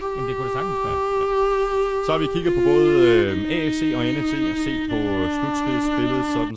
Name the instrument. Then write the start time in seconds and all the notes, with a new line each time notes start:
viola
0.00 G4
2.45 F4
3.27 D#4
4.88 D4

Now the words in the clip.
Jamen, det kunne det sagtens gøre. Ja, ja. Så har vi kigget på både øh, AFC og NFC og set på slutspilsbilledet, sådan